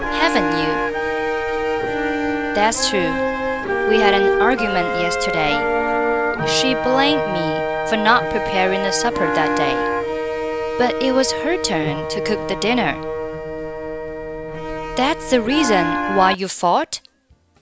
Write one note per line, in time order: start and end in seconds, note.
0.00 0.90 D4
0.00 0.91 F4
0.00 2.74 A#4
0.00 0.91 G#5
0.90 1.81 D#4
0.90 5.45 D#4
0.90 2.75 G5
1.86 2.74 D4
2.74 3.65 C4
2.74 3.64 C5
2.74 3.67 G#5
3.64 4.55 A#3
3.64 4.55 G4
3.64 4.57 G5
4.55 5.46 G#3
4.55 5.46 C5
4.55 6.38 F5
5.45 6.39 A#3
5.45 6.36 D4
5.45 16.34 A#4
6.38 8.21 D#3
6.38 9.10 D#4
6.38 9.11 G5
8.23 9.10 D#4
9.10 10.01 D4
9.10 10.04 F4
9.10 10.03 G#5
10.01 11.83 D#4
10.01 15.50 D#4
10.01 15.48 G5
11.84 14.55 D#3
14.55 15.45 D#4
15.48 16.34 D4
15.48 16.34 F4
15.48 16.34 G#5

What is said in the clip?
haven't you? That's true. We had an argument yesterday. She blamed me for not preparing the supper that day. But it was her turn to cook the dinner. That's the reason why you fought?